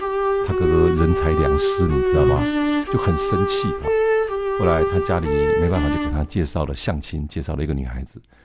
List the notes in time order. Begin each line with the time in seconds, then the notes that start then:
0.00 G4
0.49 F#4
0.97 G4
1.89 F#4
2.37 D4
2.86 G4
3.84 A4
4.27 G4
5.24 A4
5.73 D4